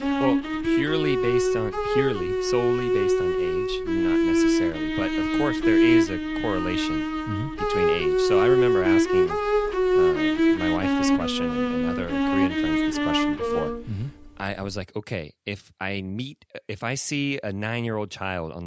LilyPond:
\new Staff \with { instrumentName = "viola" } { \time 4/4 \tempo 4 = 139 cis'4 dis'8 e'8 fis'2 | gis'4 fis'2.~ | fis'4 e'2 dis'4~ | dis'4 e'4 dis'2~ |
dis'4. gis'4 fis'4.~ | fis'8 e'8 fis'8 gis'4 fis'4 dis'8 | e'8 dis'8 cis'4 b2 | cis'4 dis'4 d'4 ais4 | }